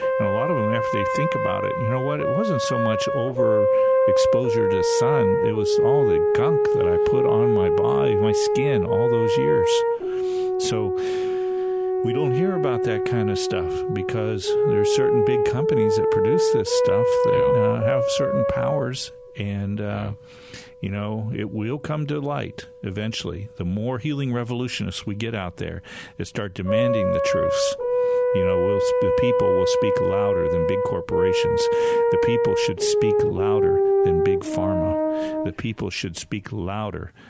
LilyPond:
\new Staff \with { instrumentName = "horn" } { \time 4/4 \tempo 4 = 54 c''2 cis''4 c''4 | ais'4 gis'2. | ais'4 fis'2.~ | fis'4 gis'4 a'4 b'4 |
cis''4 b'2.~ | b'1 | cis''4 b'2. | ais'4. gis'8 g'4 dis'4 | }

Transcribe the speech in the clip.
and a lot of them, after they think about it, you know what? It wasn't so much over exposure to sun, it was all the gunk that I put on my body, my skin, all those years. So, we don't hear about that kind of stuff because there's certain big companies that produce this stuff that yeah. uh, have certain powers and uh, yeah. you know it will come to light eventually the more healing revolutionists we get out there that start demanding the truths you know will the people will speak louder than big corporations the people should speak louder than big pharma the people should speak louder